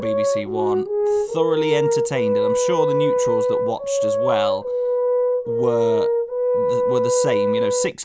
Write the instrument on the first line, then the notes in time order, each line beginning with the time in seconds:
horn
0.00 C#5
0.45 F#4
0.85 G#4
1.27 A#4
2.10 B4
3.77 C#5
4.61 B4
5.44 A#4
6.28 B4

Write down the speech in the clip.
BBC One. Thoroughly entertained, and I'm sure the neutrals that watched as well were the, were the same. You know, six